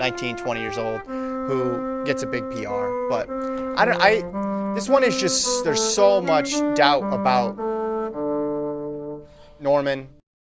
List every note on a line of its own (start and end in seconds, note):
0.00 0.51 F4
0.51 1.05 G4
1.05 2.66 C4
2.66 3.20 B3
3.27 3.78 C4
3.78 4.31 F3
4.31 4.85 G3
4.85 5.39 C4
5.43 5.64 B3
5.64 5.91 A3
5.96 6.21 B3
6.21 6.48 C#4
6.50 6.99 D4
6.99 7.53 G3
7.57 8.11 A3
8.12 9.20 D3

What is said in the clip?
19, 20 years old, who gets a big PR. But I don't. I this one is just there's so much doubt about Norman.